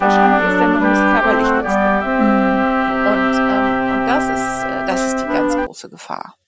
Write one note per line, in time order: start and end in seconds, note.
0.00 0.41 G3
0.00 0.42 B3
0.00 0.80 D4
0.00 0.38 G4
0.38 0.78 F#3
0.38 1.22 D4
0.38 0.79 A4
0.78 1.19 G3
0.78 1.42 G4
0.78 1.20 B4
1.21 1.63 A3
1.21 1.62 C4
1.21 1.60 C5
1.42 1.63 F#4
1.60 2.03 G3
1.60 2.03 B3
1.60 5.67 G4
1.60 2.00 D5
2.00 2.84 C4
2.00 5.25 C4
2.00 5.45 E5
2.87 4.86 C3
4.86 5.27 C4
5.25 5.67 B3
5.25 5.66 D4
5.49 5.56 F5
5.56 5.66 G5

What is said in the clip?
Wahrscheinlich ist er nur ein Mistkerl, weil ich doof bin. Mm. Und ähm, und das ist äh, das ist die ganz große Gefahr.